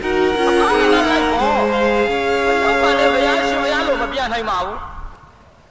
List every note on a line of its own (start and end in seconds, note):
0.00 0.35 D#4
0.00 0.34 F#4
0.00 0.69 A#4
0.00 1.71 F#5
0.36 0.70 C#4
0.36 0.69 F4
0.69 1.04 C4
0.69 1.37 D#4
0.69 1.03 G#4
1.03 1.38 A#3
1.03 1.38 A#4
1.37 2.07 G#3
1.37 4.13 G#4
1.37 2.08 C5
1.71 4.12 F5
2.07 4.14 C#4
2.07 4.16 C#5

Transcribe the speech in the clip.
အကောင်းဝင်ကလိုက်ပေါ့မလုံးပါနဲ့ဘုရားရှင်ဘုရားလို့မပြနိုင်ပါဘူးတ